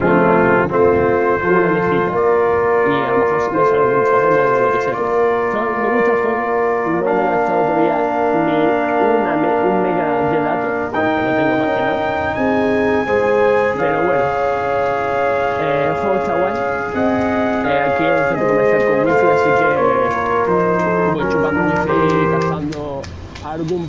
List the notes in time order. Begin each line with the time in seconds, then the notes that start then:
0.00 F3 A3 C4 F4
0.69 A3 C4 F4 C5
1.40 F3 F4 A4
2.11 A#3 A#4 D5
3.52 A3 C5
4.93 A#3 A#4 D5
7.04 D4 F5
10.93 D#4 G5
11.63 C#4
12.34 C4 G#4 G#5
13.06 G#3 G#4 C5
13.74 C#4 C#5 F5
16.93 C4 D#5 F#5
17.64 C#4 C#5 F5
18.34 G#3 C5 D#5
19.05 A3 F4 F5
19.76 A#3 C#5
20.12 A#4
20.46 F3 D#4 C5
20.83 A4
21.16 F#3 C#4 A#4
21.53 F3 D4
21.87 E3 G4 C5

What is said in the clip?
voy a mirar aquí un- una mejita. Y a lo mejor me sale algún Pokémon o lo que sea. Me gusta el juego. No me he gastado todavía ni una un mega de datos, porque no tengo más que nada. Pero bueno, eh, el juego está guay. Eh, aquí en el centro comercial con wifi, así que voy chupando wifi ahí y cazando algún